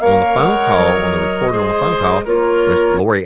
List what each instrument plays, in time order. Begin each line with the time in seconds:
0.00 bassoon A#3, clarinet A#4, oboe C#5, flute F5
0.38 bassoon G#3, flute F#5
0.75 bassoon F#3, flute D#5
1.50 bassoon G#3, clarinet G#4, oboe C5
2.24 bassoon A#3, clarinet F4, oboe A#4, flute C#5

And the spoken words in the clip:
on the phone call, on the recording on the phone call, when Lori